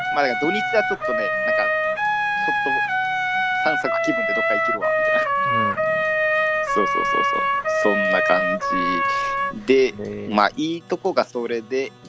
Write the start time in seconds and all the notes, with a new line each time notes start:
0.00 F#5
1.00 D#5
1.96 G#5
2.88 F#5
3.84 E5
4.81 D#5
5.25 C#5
5.76 D#5
6.66 C#5
7.64 D#5
8.60 C#5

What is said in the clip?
まあ、だから土日はちょっとね、なんか、ちょっと散策気分でどっか行けるわ、みたいな。うん。そうそうそうそう。そんな感じで、で、まあ、いいとこがそれで、